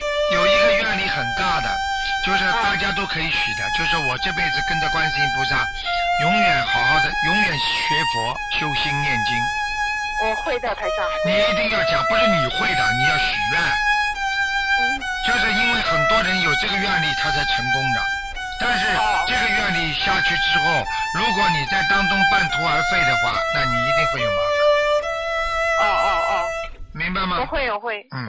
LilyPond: \new Staff \with { instrumentName = "violin" } { \time 4/4 \tempo 4 = 72 d''4 g''2. | gis''4 g''2 f''4 | g''8 gis''8 ais''4 gis''2~ | gis''4 dis''4 e''4 fis''4 |
gis''4 g''4 fis''4 e''8 fis''8 | g''2 fis''2 | g''4 a''4 g''4 f''4 | e''4 d''4 e''2 | }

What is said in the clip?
有一个愿力很大的，就是啊大家都可以许的，就是我这辈子跟着观世音菩萨，永远好好的，永远学佛、修心、念经。我会的，台长。你一定要讲，不是你会的，你要许愿，嗯，就是因为很多人有这个愿力，他才成功的。但是哦。这个愿力下去之后，如果你在当中半途而废的话，那你一定会有麻烦的，哦哦哦，明白吗？我会我会嗯。